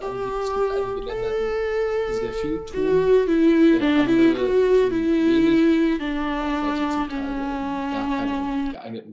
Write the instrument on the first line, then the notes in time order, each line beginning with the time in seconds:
viola
0.01 G4
1.08 A4
2.73 F#4
3.27 E4
3.80 D4
4.07 E4
4.36 F#4
4.90 E4
5.99 D4
7.09 C#4